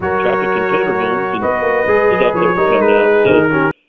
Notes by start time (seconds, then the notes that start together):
0.00 F#3 F#4 A#4 C#5
1.40 B3 B4 D#5
1.61 A#3
1.87 G#3 G#4
2.09 F#3
2.34 F3 C#5
2.56 G3 D#4 A#4
2.78 G#3 B4
3.02 G#4
3.25 D#3 A#4
3.50 C#4 G4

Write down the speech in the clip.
traffic and toter homes and stuff that were coming out. So